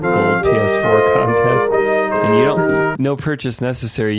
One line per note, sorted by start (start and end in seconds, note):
0.00 0.39 F3
0.00 0.43 C4
0.00 0.42 A4
0.00 0.44 F5
0.39 0.82 G3
0.39 0.83 G4
0.39 0.87 A#4
0.39 1.27 D#5
0.83 1.29 A3
0.83 1.67 F4
0.83 1.25 C5
1.25 1.48 A#3
1.25 2.09 A#4
1.25 1.69 D5
1.48 1.69 G#3
1.70 2.13 G3
1.70 2.95 D#4
1.70 2.10 D#5
2.10 2.56 G#3
2.10 2.52 G#4
2.10 2.53 C5
2.53 2.95 D#3
2.53 2.95 G4
2.53 2.95 A#4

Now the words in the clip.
gold PS4 contest, and you don't no purchase necessary.